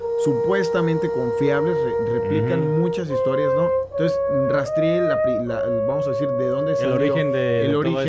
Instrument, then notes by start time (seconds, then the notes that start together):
horn
0.00 A#4
3.08 C5
3.91 C#5
4.65 D#5
5.45 C#5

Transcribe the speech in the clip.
supuestamente confiables re- replican muchas historias, ¿no? Entonces rastreé la, la- vamos a decir de dónde El salió origen de, el de todo origen.